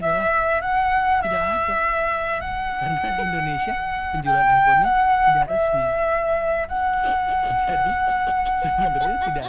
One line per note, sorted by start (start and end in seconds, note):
0.01 0.61 E5
0.61 1.21 F#5
1.21 2.40 E5
2.40 4.22 F#5
4.25 4.83 G5
4.83 5.44 F#5
5.46 6.67 E5
6.68 9.41 F#5